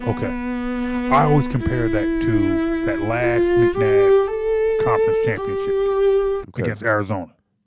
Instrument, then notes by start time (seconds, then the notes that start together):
viola
0.00 B3
1.59 E4
3.21 F4
3.74 G4
4.27 A4
5.36 G4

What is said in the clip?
Okay. I always compare that to that last McNabb conference championship game against Arizona.